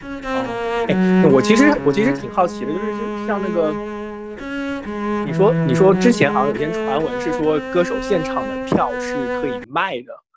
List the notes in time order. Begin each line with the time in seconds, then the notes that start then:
0.01 C#4
0.23 C4
0.45 A#3
0.88 F#3
1.30 G#3
1.77 C#3
2.19 G#3
4.39 C#4
4.85 G#3
5.27 E3
5.93 F#3
6.11 G#3
6.57 A3
7.01 B3
7.44 C4
8.74 B3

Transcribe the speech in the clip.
哦，哎，那我其实我其实挺好奇的，就是是像那个，你说你说之前好像有些传闻是说歌手现场的票是可以卖的，